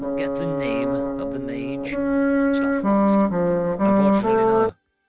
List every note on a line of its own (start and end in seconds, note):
0.00 1.87 C#3
1.90 2.82 C#4
2.82 3.29 G3
3.29 3.76 F3
3.78 4.22 G3
4.22 4.69 A3